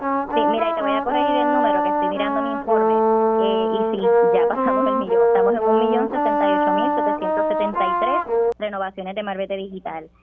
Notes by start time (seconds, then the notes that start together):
0.00 C#4
0.30 D4
0.57 E4
0.79 C#4
1.09 D4
2.14 C#4
2.65 A3
3.98 A#3
4.54 C4
5.05 A#3
5.57 A3
6.14 D4
7.19 D#4
7.74 F4
8.26 A#3